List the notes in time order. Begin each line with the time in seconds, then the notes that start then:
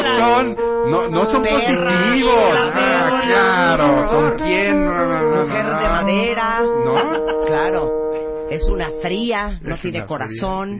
0.01 A#2
0.56 A#3
1.10 A3
1.64 F3
2.19 A#3
2.71 C4
3.26 A#3
3.53 C4
3.80 D4
4.08 A#3
4.38 D#4
4.66 D4
4.95 C4
5.18 A#3
5.48 G#3
5.99 G3
6.26 G#3
6.56 A#3
7.07 D#3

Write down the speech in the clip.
son, no, no son Perra, positivos. Ah, claro. ¿con quién? No, no, no, Mujer no, no. de madera. ¿No? Claro. Es una fría, no Es tiene corazón.